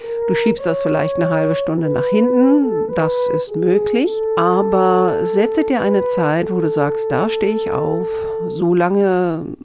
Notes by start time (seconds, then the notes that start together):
0.00 A#4
0.57 C#5
1.75 B4
2.61 A4
2.88 B4
3.47 G#4
4.03 A4
5.75 B4
6.37 A4